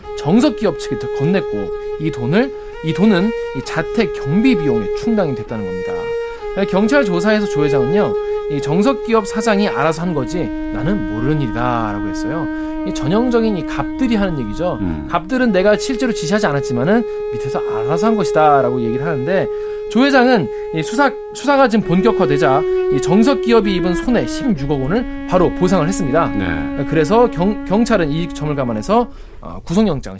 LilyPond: \new Staff \with { instrumentName = "viola" } { \time 4/4 \tempo 4 = 66 gis'2. ais'4 | gis'2 ais'4 gis'4~ | gis'2 ais'4 dis'4~ | dis'1~ |
dis'4 gis'2.~ | gis'1 | fis'2 e'8 dis'8 cis'4~ | cis'1 | }